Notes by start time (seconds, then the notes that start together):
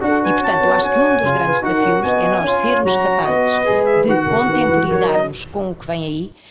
0.00 D4 F#4 A4 F#5
0.23 B4 G#5
0.38 C#4 C#5 A5
0.60 B3
0.81 C#4 G#5
1.22 C#3 F4
1.44 B4
1.62 D#4 F#4 A#4 F#5
1.82 C#4
2.02 B3 D#5 G#5
2.40 C#4 C#5
2.46 F4
2.83 F#3 F#4 A#5
3.24 B3 B4 D#5
3.65 G#3 G#4
3.85 E5
4.05 D#3 F#4 F#5
4.25 C#3 A#4
4.45 D#3 B4
4.67 E3
4.87 F#3 A#4 C#5
5.06 D#4
5.12 D#5